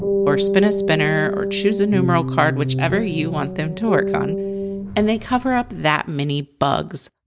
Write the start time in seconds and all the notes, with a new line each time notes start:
0.00 G3
1.91 C3
2.89 F#3
3.85 G3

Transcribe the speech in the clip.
or spin a spinner or choose a numeral card, whichever you want them to work on, and they cover up that many bugs